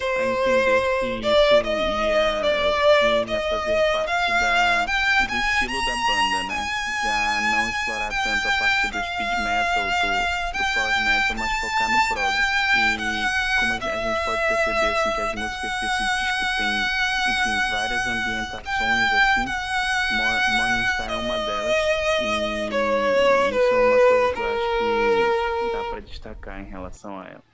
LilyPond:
\new Staff \with { instrumentName = "violin" } { \time 4/4 \tempo 4 = 74 c''4. d''8 dis''4 d''4 | dis''4 f''4 g''8 gis''8 ais''4 | gis''2 g''4 f''4~ | f''4 g''4 a''4 g''4 |
fis''4 e''2 fis''4~ | fis''2. g''4 | fis''2 dis''2 | cis''4 b'4 ais'2 | }